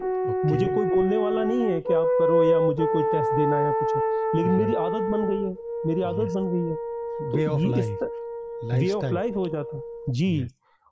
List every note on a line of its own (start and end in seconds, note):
0.00 1.84 F#4
1.85 2.77 B4
2.77 5.54 A4
5.54 10.15 A#4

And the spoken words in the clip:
ओके मुझे कोई बोलने वाला नहीं है कि आप करो या मुझे कोई टेस्ट देना या कुछ है लेकिन मेरी आदत बन गई है मेरी आदत Yes. बन गई है। Way of life way of life हो जाता जी।